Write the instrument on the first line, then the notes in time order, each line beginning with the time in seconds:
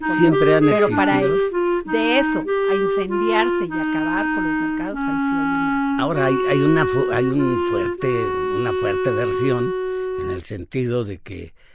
clarinet
0.00 D#4
0.31 G4
0.60 G#4
0.90 D4
1.20 G4
1.51 F4
1.85 D#4
2.44 G4
3.08 F4
3.67 D#4
4.91 C#4
6.11 F#4
7.35 F4
7.97 F#4